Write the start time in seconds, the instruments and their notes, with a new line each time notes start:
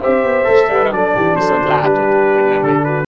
0.00 tuba C4, trombone G4, horn C5, trumpet E5
0.24 tuba B3
0.44 tuba A3, trombone A4
0.70 tuba G3, horn B4
0.91 tuba F#3, trombone D4, horn A4, trumpet D5
1.15 tuba E3, horn G4
1.36 tuba F#3, horn A4, trumpet C5
1.61 tuba D3, horn F#4
1.82 tuba G3, horn G4, trumpet B4
2.63 tuba D3, trumpet A4
2.84 horn F#4, trumpet B4